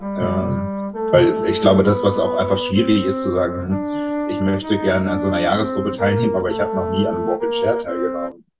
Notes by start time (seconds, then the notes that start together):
0.00 G3
0.92 A3
1.83 B3
2.73 C4
3.69 D4
4.62 D#4
5.05 D4
5.53 C4
5.97 A#3
6.46 A3
7.38 A#3
7.85 C4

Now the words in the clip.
Mhm. Ähm, weil ich glaube, das, was auch einfach schwierig ist, zu sagen, hm, ich möchte gerne an so einer Jahresgruppe teilnehmen, aber ich habe noch nie an einem Walk and Share teilgenommen.